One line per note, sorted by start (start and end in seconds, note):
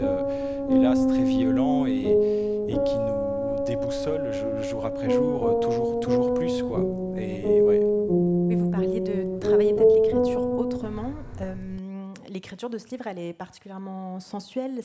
0.00 0.67 C#4
0.67 2.02 C4
2.03 2.71 G#3
2.72 5.06 C#4
5.06 5.40 B3
5.41 6.06 A#3
6.06 6.73 B3
6.74 7.42 F#3
7.43 8.08 G#3
8.08 8.75 F3
8.75 9.42 F#3
9.43 9.77 G#3
9.77 10.11 A3
10.11 10.78 B3